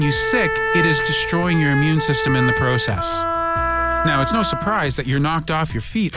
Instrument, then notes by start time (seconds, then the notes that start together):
oboe
0.00 A4
1.46 G#4
1.95 A4
2.95 E4